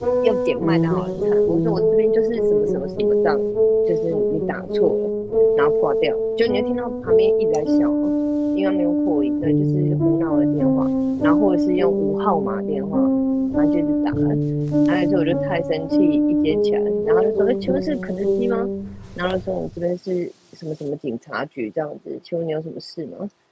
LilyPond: \new Staff \with { instrumentName = "tuba" } { \time 4/4 \tempo 4 = 102 b4 e8 fis8 gis8 e8 a4 | gis8 fis8 gis4 a4 gis8 fis8 | gis4 a2 b4 | a4 d'2. |
d4 e'8 d'8 c'4 d'4 | g2 c'4 d'4 | d4 d'4 cis'4 d'4 | gis4 a8 g8 fis4 g4 | }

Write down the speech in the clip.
要点麦当劳的菜。我说我这边就是什么什么什么这样，就是你打错了，然后挂掉，就你会听到旁边一直在笑，因为没有扩音，对，就是胡闹的电话，然后或者是用无号码电话，然后就一直打。然后有时候我就太生气，一接起来，然后就说：“哎、请问是肯德基吗？”然后就说：“我这边是什么什么警察局这样子，请问你有什么事吗？”